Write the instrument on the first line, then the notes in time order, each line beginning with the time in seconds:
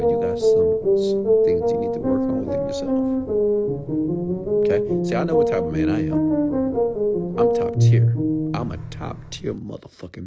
tuba
0.00 A#3
0.40 A3
0.83 G3
1.24 A3
1.60 A#3
2.03 C4
2.46 C#4
2.86 C4
3.27 G#3
3.67 C#3
3.88 D#3
4.08 F3
4.27 F#3
4.45 G#3
4.88 F3
5.31 A#3
5.71 D#3
6.11 D#4
6.30 D4
6.52 C4
6.74 A#3
6.94 G#3
7.13 F3
7.36 A#3
7.75 A#2
8.14 D#3